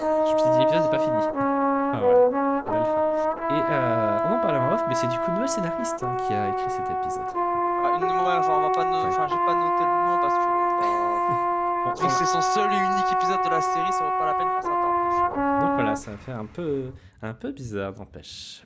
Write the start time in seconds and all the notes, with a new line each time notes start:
0.00 D#4
1.33 C#4
1.98 B3
2.30 C#4
2.70 D#4
3.37 E4
6.00 F#4
7.34 F4
8.00 F#4
9.29 F4
12.00 F#4
14.64 F4
15.34 C#4